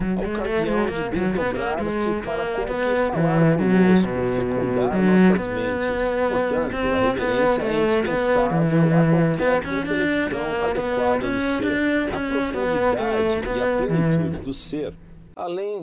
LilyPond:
\new Staff \with { instrumentName = "cello" } { \time 4/4 \tempo 4 = 134 fis8 gis8 a8 gis8 ais8 fis8 b8 ais8 | gis4 ais4 b4 e4 | fis4 b,2 fis4 | b2. c'4 |
b4 a4 b4 e4~ | e4 b8 cis'8 d'4 ais4 | b4 cis'4 d'4 cis'4 | b4 a4 b4 e4 | }